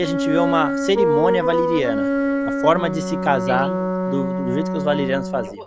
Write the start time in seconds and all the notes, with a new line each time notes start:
0.00 C#4
0.94 A#3
1.38 B3
1.81 C#4
2.74 F#3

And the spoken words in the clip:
a gente vê uma cerimônia valiriana. A forma de se casar do, do, jeito que os valerianos faziam.